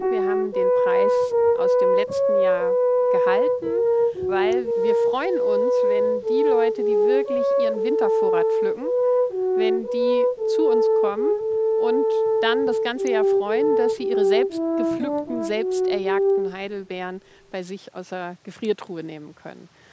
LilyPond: \new Staff \with { instrumentName = "horn" } { \time 4/4 \tempo 4 = 116 fis'4 b'4. ais'8 b'4 | cis''4 b'2 ais'4 | fis'4 ais'4 b'2 | a'4 gis'4 cis''4 a'4~ |
a'4 b'4 fis'4 b'4 | a'4. gis'8 a'2~ | a'4 g'4 a'4 g'4 | e'4 d'8 e'8 fis'4 g'4 | }